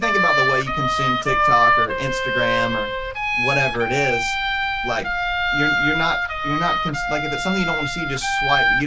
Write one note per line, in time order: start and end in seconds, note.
0.01 0.64 D5
0.66 1.25 D#5
1.25 1.88 D5
1.88 3.14 C5
3.14 3.77 G#5
3.79 5.04 G5
5.04 6.28 F5
6.28 6.92 D#5
6.93 8.19 F5
8.21 8.83 G5